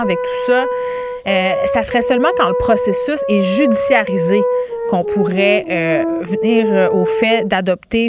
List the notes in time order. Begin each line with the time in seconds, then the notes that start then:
0.00 B4
1.24 C#5
1.89 B4
3.14 C#5
4.05 B4
4.68 A#4
5.01 G#4
5.30 F#4
5.62 E4
6.25 A4